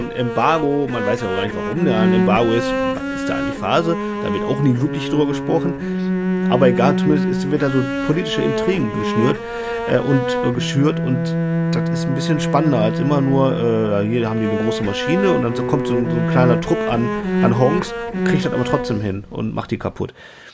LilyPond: \new Staff \with { instrumentName = "cello" } { \time 4/4 \tempo 4 = 101 ais4. b8 ais8 gis8 fis4 | c'4 cis'4 gis2 | cis4.~ cis16 fis2~ fis16~ | fis8. cis'4 a4 gis4 ais16~ |
ais8. b4 e2~ e16~ | e1 | a4 b4 b,4 e4 | a8 gis8 fis8 gis8 ais8 fis8 b4 | }